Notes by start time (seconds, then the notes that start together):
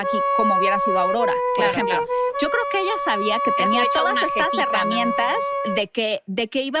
0.00 C#5
1.16 B4
1.77 A#4
2.06 B4
2.31 C#5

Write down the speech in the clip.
aquí como hubiera sido Aurora, por ejemplo. Yo creo que ella sabía que tenía todas estas herramientas de, que, de que iba